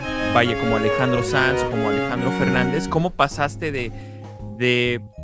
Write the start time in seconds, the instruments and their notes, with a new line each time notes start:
0.00 cello C4, viola D#4, violin D#5 G#5
0.43 cello C#4, viola G#4, violin C#5 F5
0.85 cello A#3, violin C#5
1.09 viola F#4
1.28 cello B3, violin B4 D#5
1.51 violin A#4
1.71 cello C#4, viola C#4, violin G#4 F5
2.14 cello F#3, violin A#4 F#5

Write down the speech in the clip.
vaya, como Alejandro Sanz o como Alejandro Fernández? ¿Cómo pasaste de,